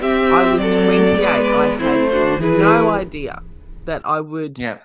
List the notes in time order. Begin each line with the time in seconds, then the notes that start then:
0.00 C4 G4 E5
0.58 F#3 A4 D5
1.19 G#3 B3 B4
1.78 A3 C4 E4 C5
2.11 D4 F#4
2.37 E3 E4 G#4 B4